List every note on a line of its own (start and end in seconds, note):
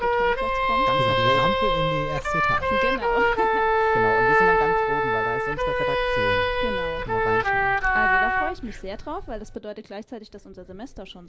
0.00 0.36 A#4
0.36 2.21 C5
2.23 2.60 D5
2.61 2.98 C5
3.01 3.36 A#4
3.36 5.57 A4
5.57 7.05 B4
7.07 7.44 A4
7.44 7.81 G4
7.81 8.55 F#4